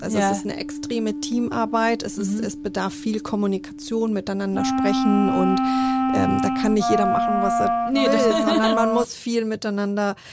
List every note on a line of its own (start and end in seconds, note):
0.00 4.52 D4
4.52 6.78 C4
6.78 7.91 A#3
7.92 9.04 A3